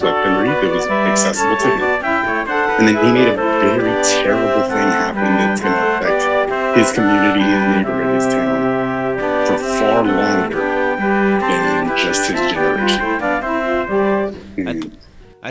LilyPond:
<<
  \new Staff \with { instrumentName = "clarinet" } { \time 4/4 \tempo 4 = 134 d''2 e''4 a''4~ | a''8 g''4 fis''4 e''8 d''8 c''8~ | c''8 d''4 e''4 fis''4 g''8~ | g''8 fis''4 d''4 e''4 fis''8~ |
fis''8 g''4 e''2~ e''8~ | e''8 d''4 e''4 fis''4 g''8~ | g''4. a''4 g''4 a''8 | g''4. f''8 e''4 d''4 | }
  \new Staff \with { instrumentName = "trumpet" } { \time 4/4 a'4 b'8 d''4. cis''4 | d''8 e''8 cis''8 c''8 b'4. a'8~ | a'8 g'2 a'4 b'8~ | b'8 c''4 d''4 c''8 b'8 a'8~ |
a'8 b'4 g'2~ g'8~ | g'2~ g'8 a'4 g'8~ | g'8 b'4 c''4 b'4 e''8 | d''8 b'8 c''8 d''8 c''2 | }
  \new Staff \with { instrumentName = "saxophone" } { \time 4/4 fis'2 b'4 a'8 g'8 | fis'8 e'4 a'4 gis'4 e'8~ | e'8 d'4 c'2 d'8~ | d'8 a'4 g'2 d'8~ |
d'4. c'2~ c'8~ | c'8 d'4 c'2 d'8~ | d'8 g'2. f'8 | g'8 f'8 e'8 d'8 e'8 f'8 g'4 | }
  \new Staff \with { instrumentName = "cello" } { \time 4/4 d'8 cis'8 b4 g4 cis'8 a8 | b8 cis'8 a8 d'8 dis'8 e'4 a8~ | a8 b4 c'4 a4 g8~ | g8 a4 b4 c'4 d'8~ |
d'8 g4 c2~ c8~ | c8 b4 c'4 a4 b8~ | b8 g4 c'8 d'8 e'8 d'8 c'8 | b8 g8 a8 b8 c'4 g4 | }
>>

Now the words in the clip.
weaponry that was accessible to him. Uh-huh. And then he made a very terrible thing happen that's going to affect his community, his neighborhood, his town for far longer than just his generation. Yes, absolutely. I th- I